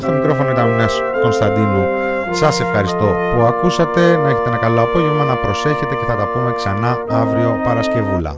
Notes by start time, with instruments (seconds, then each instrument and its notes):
0.00 tuba C4, trombone G4, horn C5, trumpet E5
0.59 tuba A#3
1.13 tuba A3, trombone C4, trumpet F5
1.69 tuba G3
2.25 tuba F3, trombone F4, horn A#4
2.83 horn A4, trumpet D#5
3.38 tuba A#3, horn A#4, trumpet D5
7.07 tuba C4, trombone D#4, trumpet D#5
7.64 horn A4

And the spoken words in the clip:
Στο μικρόφωνο ήταν ο Νέας Κωνσταντίνου. Σας ευχαριστώ που ακούσατε. Να έχετε ένα καλό απόγευμα, να προσέχετε και θα τα πούμε ξανά αύριο Παρασκευούλα.